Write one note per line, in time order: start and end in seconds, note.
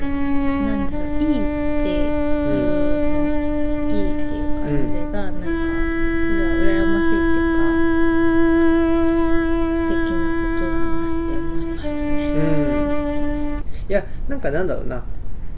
0.00 0.90 C#4
0.90 5.44 D4
5.44 11.81 E4
11.81 13.62 D4